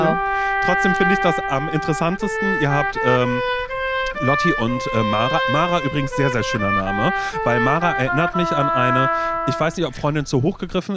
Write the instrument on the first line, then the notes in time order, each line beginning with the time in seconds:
oboe
0.00 G4
2.19 A4
2.68 G4
2.94 A4
3.20 B4
3.69 C5
4.14 D5
4.67 C5
6.10 B4
6.37 C5
6.58 D5
6.84 G4
7.32 A4
7.79 G4
8.06 F4
8.32 E4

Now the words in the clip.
Frau. trotzdem finde ich das am interessantesten. Ihr habt ähm, Lotti und äh, Mara. Mara übrigens sehr, sehr schöner Name, weil Mara erinnert mich an eine, ich weiß nicht, ob Freundin zu hoch gegriffen